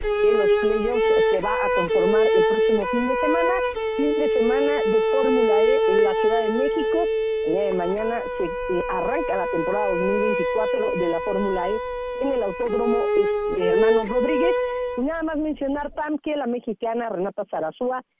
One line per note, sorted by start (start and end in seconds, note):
0.02 0.92 G#4
0.92 1.39 A4
1.42 1.88 B4
1.88 2.81 A4
2.81 3.74 B4
3.74 7.96 A4
7.97 12.66 B4
12.67 13.59 G#4
13.59 14.06 A4
14.08 15.01 B4